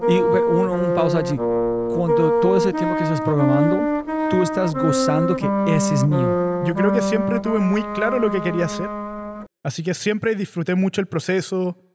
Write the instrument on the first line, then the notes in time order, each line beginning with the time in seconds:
bassoon
0.00 A#3
0.70 F3
1.35 A#2
2.06 A#3
2.71 D#4
3.36 D4
4.06 D#4
4.73 C4
5.40 G3
6.09 F3
6.74 G3
7.43 G#3